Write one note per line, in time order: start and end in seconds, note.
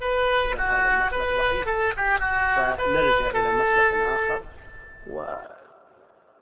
0.00 0.55 B4
0.57 1.11 F#4
1.11 1.65 B4
1.65 1.93 A4
1.96 2.19 G4
2.19 2.74 F#4
2.78 3.33 B4
3.33 4.43 A4